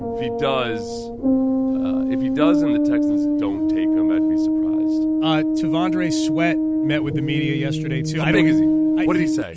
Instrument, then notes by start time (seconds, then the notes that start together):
tuba
0.00 A#3
1.22 C4
2.36 D4
3.53 D#4
7.10 D#3
8.25 D#4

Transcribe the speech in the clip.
If he does. Uh, if he does and the Texans don't take him, I'd be surprised. Uh, T'Vondre Sweat met with the media yesterday too. How I big is he? I- What did he say?